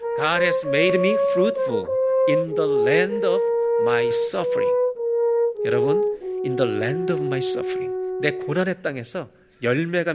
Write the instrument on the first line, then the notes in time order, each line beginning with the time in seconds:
horn
0.00 A#4
0.32 C5
0.63 C#5
1.54 C5
1.69 A#4
1.85 C5
2.47 G#4
3.08 A#4
4.33 B4
4.95 A#4
5.54 G#4
6.21 F#4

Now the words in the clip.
God has made me fruitful in the land of my suffering. 여러분, in the land of my suffering. 내 고난의 땅에서 열매가